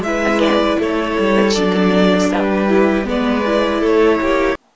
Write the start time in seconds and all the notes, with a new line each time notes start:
0.00 G#3 E4 B4 E5
0.40 D5
0.79 A3 A4 C#5
1.18 G3
1.54 F#3 D4 D5
2.30 G3 G4 B4
2.68 E4
3.04 G#3 B3 B4 D5
3.45 E4
3.80 A3 A4 C#5
4.20 A#3 G4